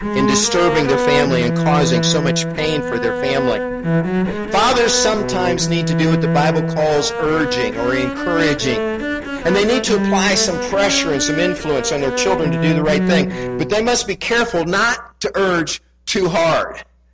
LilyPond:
\new Staff \with { instrumentName = "cello" } { \time 4/4 \tempo 4 = 140 gis4 ais4 b4 e4~ | e2 b2~ | b4 e8 fis8 gis8 a8 b4 | b,4 e2. |
ais4 b4 cis'4 d'4 | a4 d'8 cis'8 b8 a8 g4 | a8 b8 cis'4 d'4 ais4 | b4 e4 fis4 b,4 | }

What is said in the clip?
in disturbing their family and causing so much pain for their family. Fathers sometimes need to do what the Bible calls urging or encouraging. And they need to apply some pressure and some influence on their children to do the right thing. But they must be careful not to urge too hard.